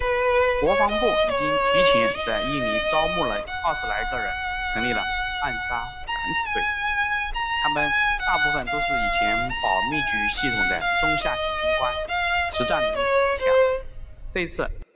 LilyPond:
\new Staff \with { instrumentName = "violin" } { \time 4/4 \tempo 4 = 139 b'4. cis''8 dis''4 cis''4~ | cis''4 dis''2. | fis''1~ | fis''2 ais''4 gis''4~ |
gis''4 ais''4 gis''4 fis''4 | f''2 ais''4 gis''4 | fis''4 f''4 dis''2 | f''4 dis''4 cis''4 c''4 | }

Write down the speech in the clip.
国防部已经提前在印尼招募了二十来个人，成立了暗杀敢死队。他们大部分都是以前保密局系统的中下级军官，实战能力很强。这次。